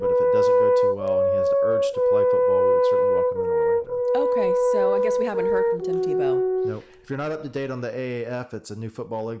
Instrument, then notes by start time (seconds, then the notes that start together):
horn
0.00 B4
0.97 C#5
1.93 B4
3.35 A#4
3.88 B4
5.33 A#4
5.79 F#4